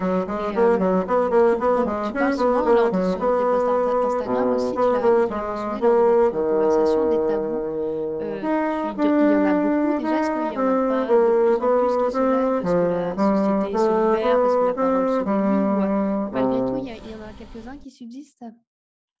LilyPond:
\new Staff \with { instrumentName = "bassoon" } { \time 4/4 \tempo 4 = 114 fis8 gis8 ais8 fis8 b8 ais8 b8 gis8 | cis'8 b8 ais8 fis8 b2 | b,4 b8 ais8 gis4 ais4 | dis1 |
dis'4 d'2 dis'4 | c'4 ais4 b4 c'4 | f4 g4 a4 b4 | c'4 g2 c4 | }